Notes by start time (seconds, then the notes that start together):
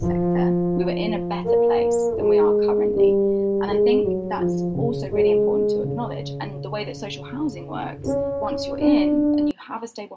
0.01 F3
1.44 A#3
2.19 G#3
2.95 G3
3.68 G#3
4.04 F#3
4.39 F3
4.74 C#3
5.12 G#3
5.84 C#3
8.06 C#4
8.80 D4